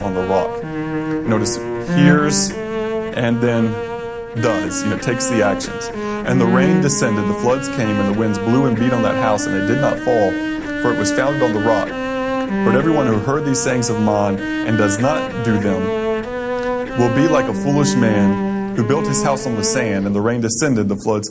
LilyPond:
\new Staff \with { instrumentName = "cello" } { \time 4/4 \tempo 4 = 96 ais4 dis4 ais,4 f8 g8 | a4 ais2 dis'8 cis'8 | c'4 ais8 gis8 fis4 gis4 | cis'8 c'8 ais4 c'4 d'4 |
dis'4 d'4 dis'8 d'8 c'4 | g8 a8 ais2 dis'8 d'8 | c'8 ais8 a4 b4 c'4 | g2 gis4 a4 | }